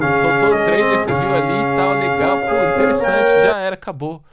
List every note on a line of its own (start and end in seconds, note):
0.00 0.52 C#3
0.00 0.78 C#4
0.00 2.46 G#4
0.00 0.51 F5
0.51 1.07 G#3
0.51 1.05 D#5
0.78 1.05 C4
1.07 2.17 C#3
1.07 2.46 C#4
1.07 2.98 F5
2.19 2.73 C#4
2.47 2.99 G#4
2.47 3.53 C#5
2.75 2.99 C4
2.99 3.53 A#3
2.99 3.53 A#4
2.99 3.53 G5